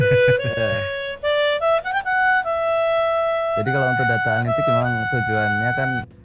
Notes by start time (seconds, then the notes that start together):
0.00 B4
0.38 C#5
1.22 D5
1.60 E5
1.84 F#5
1.92 G5
2.04 F#5
2.43 E5
3.64 F#5
4.45 E5
4.83 F#5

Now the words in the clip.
uh, jadi kalau untuk data analitik memang tujuannya kan